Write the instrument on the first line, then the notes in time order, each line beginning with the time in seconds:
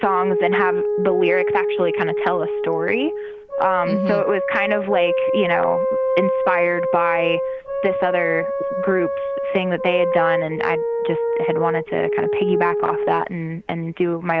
horn
0.00 G#4
3.49 C#5
4.87 C5
7.65 C#5
9.76 C5
10.47 A#4
11.87 G#4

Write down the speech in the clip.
songs and have the lyrics actually kind of tell a story? Um, mm-hmm. So it was kind of like, you know, inspired by this other group's thing that they had done, and I just had wanted to kind of piggyback off that and and do my